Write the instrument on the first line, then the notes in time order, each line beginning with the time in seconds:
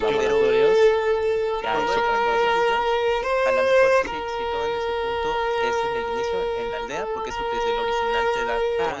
violin
0.00 A4
1.62 A#4
3.23 C5
4.06 A#4
6.89 A4
7.29 A#4